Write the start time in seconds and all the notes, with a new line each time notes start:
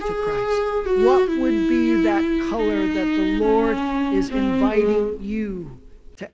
0.00 G#4
0.85 F#4
1.27 E4
2.58 D#4
3.41 C#4
4.30 C4
4.71 G#3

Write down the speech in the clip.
to Christ. What would be that color that the Lord is inviting you to